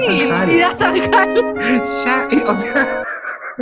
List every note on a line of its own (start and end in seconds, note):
0.00 0.78 A#3
0.00 0.78 C#4
0.00 0.78 A#4
0.00 0.76 F#5
0.78 1.54 C4
0.78 1.55 D#4
0.78 2.30 G#4
0.78 1.54 D#5
1.55 2.69 C#4
1.55 2.30 C#4
1.55 2.28 F5
2.28 3.04 A#3
2.28 2.69 A#4
2.28 3.04 F#5
2.69 3.04 D#4
2.69 3.04 C5